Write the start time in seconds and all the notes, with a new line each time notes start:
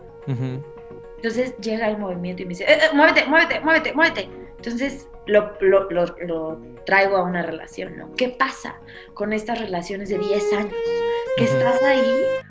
0.00 A#4
10.11 G#4
10.69 A#4
11.26 C5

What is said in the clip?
Ujú. Entonces llega el movimiento y me dice, "Eh, eh, muévete, muévete, muévete, muévete. Entonces lo, lo- lo- lo traigo a una relación, ¿no? ¿Qué pasa con estas relaciones de 10 años? Que estás ahí